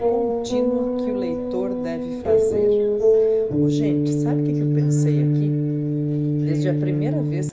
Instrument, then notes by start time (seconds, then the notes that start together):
tuba
0.00 A#3
0.49 B3
2.25 A3
2.51 G#3
3.00 A3
3.50 D3